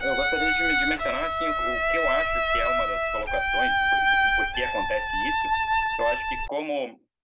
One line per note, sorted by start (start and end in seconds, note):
0.00 0.97 F#5
0.99 3.25 E5
3.26 4.53 G5
4.53 6.47 A5